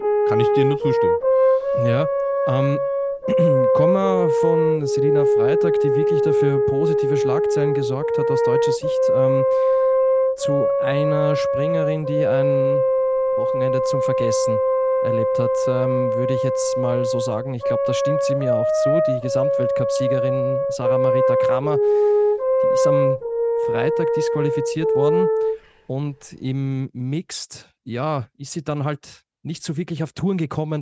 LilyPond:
\new Staff \with { instrumentName = "horn" } { \time 4/4 \tempo 4 = 75 gis'4 ais'8 c''8 cis''2 | c''4 ais'4 gis'2~ | gis'2 ais'4 c''4~ | c''4 cis''2 c''4~ |
c''1~ | c''2 cis''4 dis''4 | cis''2 c''4 gis'4 | c''4 ais'2 a'4 | }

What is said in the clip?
kann ich dir nur zustimmen. Ja, ähm, kommen wir von Selina Freitag, die wirklich dafür positive Schlagzeilen gesorgt hat aus deutscher Sicht, ähm, zu einer Springerin, die ein Wochenende zum Vergessen erlebt hat, ähm, würde ich jetzt mal so sagen. Ich glaube, da stimmt sie mir auch zu. Die Gesamtweltcup-Siegerin Sarah Marita Kramer, die ist am Freitag disqualifiziert worden und im Mixed, ja, ist sie dann halt nicht so wirklich auf Touren gekommen.